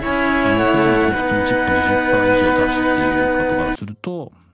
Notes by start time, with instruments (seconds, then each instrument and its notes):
0.00 cello C#4 E4, violin C#5, clarinet G#5
0.57 cello A3, clarinet F#5
1.12 cello B3 D#4, violin B4